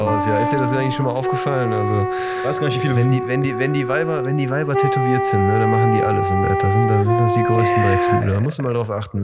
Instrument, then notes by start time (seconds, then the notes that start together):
saxophone
0.02 D4
1.18 F#4
4.71 G4
7.03 F4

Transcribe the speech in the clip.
aus, ja. Ist dir das eigentlich schon mal aufgefallen? Also, Weiß gar nicht, wie viele. wenn die, wenn die, wenn die Weiber, wenn die Weiber tätowiert sind, ne, dann machen die alles im Bett. Da sind, da sind das die größten Drecksluder. Da musst du mal drauf achten.